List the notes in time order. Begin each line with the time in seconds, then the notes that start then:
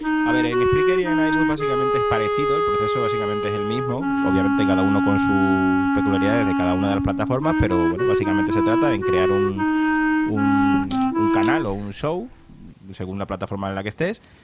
0.00 D#4
0.49 F#4
1.01 D#4
1.57 G#4
3.97 C#4
7.39 D#4
7.67 E4
7.95 F#4
8.21 D#4
8.47 E4
8.98 F#4
9.55 D#4
10.32 C#4
10.86 C4
11.11 E4